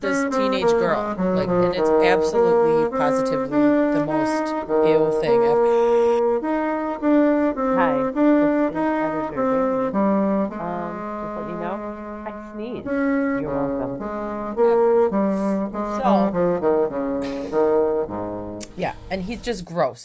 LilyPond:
\new Staff \with { instrumentName = "bassoon" } { \time 4/4 \tempo 4 = 103 cis'8 c'8 ais8 gis8 fis8 f8 dis4 | ais4 c'4 d'4 dis'4 | dis4 ais2 dis'4 | d'4 c'4 d'4 dis'4 |
c'4 g4 gis2~ | gis2 cis'4 cis4 | gis4 ais4 g4 gis8 g8 | f8 dis8 cis4 dis4 gis,4 | }